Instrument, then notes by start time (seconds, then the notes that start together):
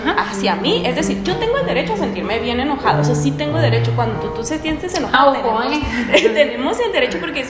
double bass
0.00 G#3
0.30 G3
0.63 F3
0.95 G3
1.29 D#3
1.60 F3
1.90 G3
2.21 G#3
2.87 D3
3.49 A#2
4.13 D#3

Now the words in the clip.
hacia mí, es decir, yo tengo el derecho a sentirme bien enojado, o sea, sí tengo derecho, cuando tú, tú se sientes enojado, ah, tenemos, tenemos el derecho porque es